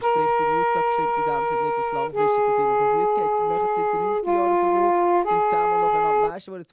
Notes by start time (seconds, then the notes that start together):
0.01 A#4
2.11 G#4
4.22 F4
5.23 G#4